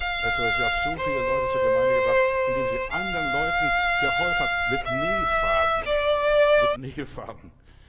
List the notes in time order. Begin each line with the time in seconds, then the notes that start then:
0.00 F5
0.97 C5
2.89 F5
4.85 E5
5.85 D5